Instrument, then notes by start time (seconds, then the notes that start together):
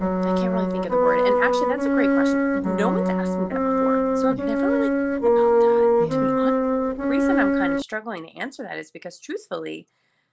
bassoon
0.00 F#3
0.88 B3
1.74 C#4
2.63 F#3
3.49 C4
4.36 C#4
5.21 A#3
6.08 C4
6.97 C#4